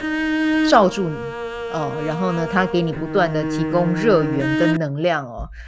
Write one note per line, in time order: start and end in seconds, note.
0.00 0.73 D#4
0.73 2.92 A#3
2.95 4.40 D#3
4.40 4.77 D#4